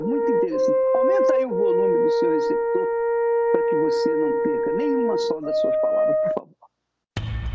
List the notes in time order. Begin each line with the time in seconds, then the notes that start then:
0.00 A#4
0.50 C5
1.48 A#4
5.43 D#5